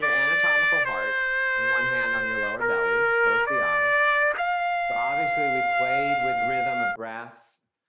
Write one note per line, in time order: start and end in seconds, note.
0.01 0.85 D5
0.85 2.59 C5
2.60 3.46 A#4
3.46 4.33 D5
4.37 6.96 F5